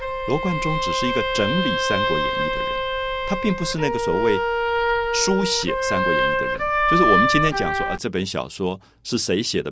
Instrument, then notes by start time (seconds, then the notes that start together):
oboe
0.00 C5
3.78 A#4
5.67 C5
6.58 D5
7.51 G4